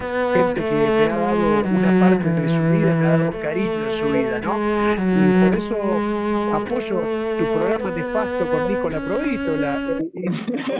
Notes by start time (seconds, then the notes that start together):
0.00 B3
0.58 A3
1.10 G#3
1.64 F#3
2.23 E3
3.31 A3
4.43 G#3
4.97 F#3
5.55 G#3
6.69 A3
7.79 B3
8.92 C#4